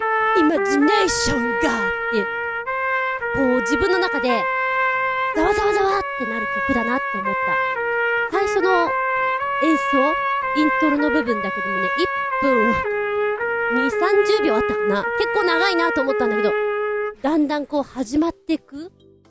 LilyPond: \new Staff \with { instrumentName = "trumpet" } { \time 4/4 \tempo 4 = 112 a'4 g'8 a'8 ais'2~ | ais'4 c''4 ais'2 | c''2 gis'4 cis''4~ | cis''4. c''4 ais'4 gis'8 |
ais'8 c''4 cis''2 c''8~ | c''8 ais'8 cis''2 c''4 | gis'4 ais'4 gis'2 | ais'2 gis'2 | }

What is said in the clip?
イマジネーションがって、こう自分の中で、ざわざわざわってなる曲だなって思った。最初の演奏 イントロの部分だけでもね、1 分2、30秒あったかな結構長いなと思ったんだけど、だんだんこう始まっていく